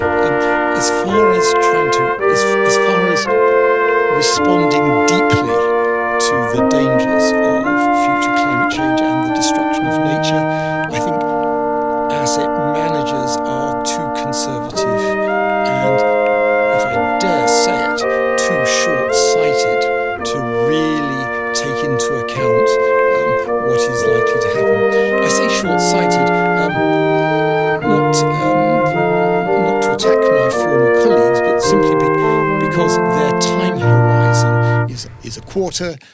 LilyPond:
<<
  \new Staff \with { instrumentName = "trumpet" } { \time 4/4 \tempo 4 = 55 ais'4 c''4 d''4 c''4 | f''4 d''4 dis''4 f''4 | g''2 f''2~ | f''4. dis''8 f''2~ |
f''8 dis''4 f''4 d''4.~ | d''8 c''4 d''4 dis''4 f''8~ | f''8 g''4 f''2 dis''8 | d''8 dis''8 c''2 ais'4 | }
  \new Staff \with { instrumentName = "horn" } { \time 4/4 f'2 ais'4 c''8 ais'8 | a'4 ais'4. a'8 ais'4~ | ais'1~ | ais'2~ ais'8 c''4 ais'8~ |
ais'8 c''2 ais'4.~ | ais'8 c''4 ais'2 gis'8~ | gis'8 g'8 a'8 ais'8 c''8 a'8 ais'8 c''8 | f'4 g'4 f'2 | }
  \new Staff \with { instrumentName = "trombone" } { \time 4/4 d'4 f'4 g'4 f'4~ | f'2 dis'4 f'4 | dis'8 d'8 dis'4 d'2~ | d'4. dis'2 d'8~ |
d'8 g'4 f'2~ f'8~ | f'2~ f'8 ais8 c'8 d'8~ | d'8 dis'4 f'4 dis'8 d'8 c'8 | ais4. a16 g16 a4 d'4 | }
  \new Staff \with { instrumentName = "tuba" } { \time 4/4 ais4 a4 g4 a4 | d'4 ais4 c'4 d'4 | dis'4 dis4 ais2~ | ais4. g4 gis4 ais8~ |
ais4. a4 ais4.~ | ais8 a4 ais8 a8 g4 f8~ | f8 dis4 d8 dis8 f8 g8 a8 | ais4 dis4 f4 ais,4 | }
>>